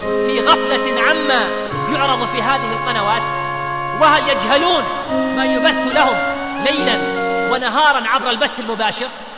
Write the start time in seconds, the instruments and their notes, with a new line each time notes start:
0.00 tuba G#3, trombone C4, horn G#4, trumpet D#5
1.69 tuba C#3, trombone F4, trumpet C#5
4.23 tuba C#4
5.05 tuba C4, trombone D#4, trumpet D#5
5.92 trombone C#4, tuba C#4, trumpet F5
6.35 trumpet F#5
6.55 trumpet G#5
6.77 tuba F#3, horn A#4, trumpet F#5
7.15 trumpet F5